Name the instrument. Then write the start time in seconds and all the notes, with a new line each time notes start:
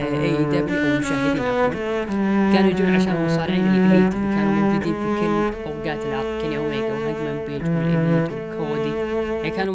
cello
0.00 D3
0.68 D4
1.03 C#4
1.37 B3
1.73 A3
2.07 G3
2.71 F#3
3.10 E3
3.47 F#3
4.12 G3
4.84 G#3
5.53 A3
7.61 E3
8.29 A3